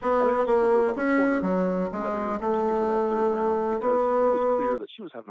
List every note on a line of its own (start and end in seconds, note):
0.02 0.46 B3
0.46 0.94 A#3
0.96 1.42 C#4
1.42 1.89 F#3
1.92 2.39 G#3
2.40 3.80 A3
3.80 4.75 B3